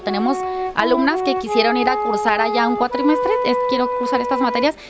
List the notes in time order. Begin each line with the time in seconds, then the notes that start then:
0.00 F#4
0.75 E4
1.07 F#4
1.44 G#4
2.89 B4